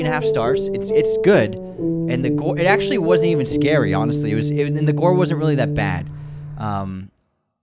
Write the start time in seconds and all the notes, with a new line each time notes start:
0.00 B3
0.20 A3
0.44 G3
0.87 A3
1.33 F#3
1.78 E3
2.20 D3
2.65 G3
3.04 A3
3.50 D3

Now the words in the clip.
and a half stars. It's it's good, and the gore. It actually wasn't even scary. Honestly, it was. It, and the gore wasn't really that bad. Um,